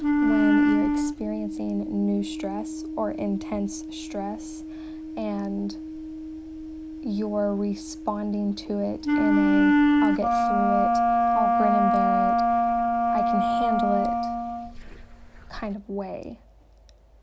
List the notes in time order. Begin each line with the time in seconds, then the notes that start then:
0.00 D4
1.13 D#4
9.04 D4
10.19 A#3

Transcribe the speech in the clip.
when you're experiencing new stress or intense stress and you're responding to it in a I'll get through it, I'll grin and bear it, I can handle it kind of way.